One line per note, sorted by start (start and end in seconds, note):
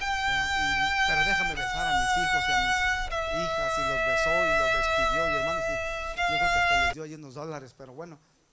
0.00 1.54 G5
1.56 3.10 F#5
3.10 6.16 E5
6.16 6.93 F5